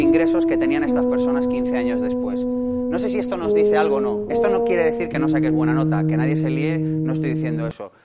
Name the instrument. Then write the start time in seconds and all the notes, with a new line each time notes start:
tuba
0.00 E4
0.85 B3
3.41 G#3
4.29 A#3
5.12 D#3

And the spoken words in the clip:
ingresos que tenían estas personas 15 años después. No sé si esto nos dice algo o no. Esto no quiere decir que no saques buena nota, que nadie se líe, no estoy diciendo eso.